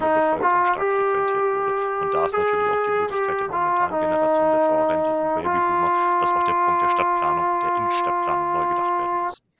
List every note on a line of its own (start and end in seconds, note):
0.00 0.39 D#4
0.41 0.78 F4
0.78 2.32 G4
2.32 3.10 G#4
3.10 3.49 G4
3.52 3.90 F4
3.90 5.44 D#4
5.44 9.33 F4